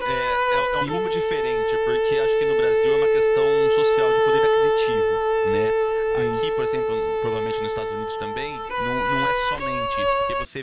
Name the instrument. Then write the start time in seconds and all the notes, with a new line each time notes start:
violin
0.00 B4
0.89 A4
8.70 B4
9.59 C#5